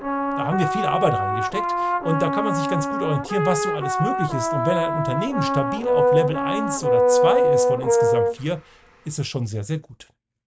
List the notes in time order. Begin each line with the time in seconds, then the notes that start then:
0.00 C#4
0.50 F#4
1.52 F4
2.01 C#4
3.28 G#4
3.80 F#4
4.29 E4
5.30 C#4
5.81 B3
6.31 C#4
6.80 B3
7.84 A#3